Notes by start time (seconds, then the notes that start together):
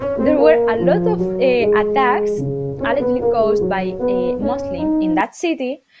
0.00 C#4
0.19 C4
0.38 A#3
0.79 F3
1.18 F#3
1.60 G#3
2.38 C#3
2.79 C#4
3.00 B3
3.21 A#3
3.39 G#3
3.60 F#3
3.99 B3
4.41 C#4
4.78 D#4